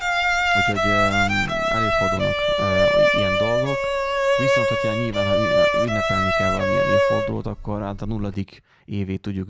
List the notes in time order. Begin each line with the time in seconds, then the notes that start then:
0.00 F5
0.75 E5
1.10 F5
1.28 G5
1.49 E5
2.19 D5
3.65 C#5
5.13 D5
5.87 E5
6.59 C#5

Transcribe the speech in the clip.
Úgyhogy előfordulnak ilyen dolgok, viszont hogyha nyilván, ha ün- ünnepelni kell valamilyen évfordulót, akkor hát a nulladik évét tudjuk